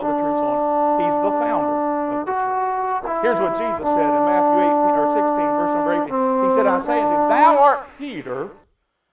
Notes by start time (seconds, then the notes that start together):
0.00 D4
2.26 F#4
3.06 E4
3.81 D4
6.08 C4
6.84 D4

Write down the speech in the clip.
other truths on it. He's the founder of the church. Here's what Jesus said in Matthew 18 or 16, verse number 18. He said, I say unto thee, Thou art Peter,